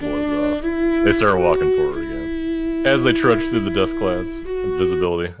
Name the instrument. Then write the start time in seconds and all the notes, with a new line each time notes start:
viola
0.00 D4
0.62 E4
1.29 F#4
1.93 E4
4.45 F#4